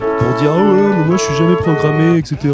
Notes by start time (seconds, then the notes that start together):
0.00 A3 C#4 E4 A4
0.54 D3 D4 F#4
0.83 G#4 B4
1.08 A3 E4 A4 C#5
1.63 G#3 F#4 D#5
1.92 F#3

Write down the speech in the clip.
pour dire ah ouais, mais moi je suis jamais programmé, etc.